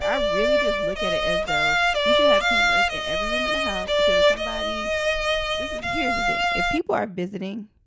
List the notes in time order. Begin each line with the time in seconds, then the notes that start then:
0.00 D5
0.95 D#5
1.47 F5
1.94 D5
2.40 F5
2.89 D#5
3.87 D5
4.36 D#5
5.82 F5